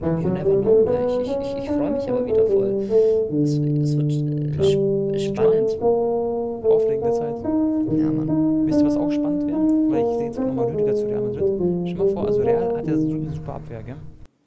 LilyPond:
\new Staff \with { instrumentName = "tuba" } { \time 4/4 \tempo 4 = 145 e8 fis8 g8 a8 b4 cis'4 | d'8 cis'8 b8 a8 g4 a4 | d2. g4~ | g4 a4 ais2 |
a4 ais4 dis'4 dis4 | dis'4 d'2 dis'4 | ais4 c'8 ais8 gis4. g8 | f4 g8 gis8 ais4 dis4 | }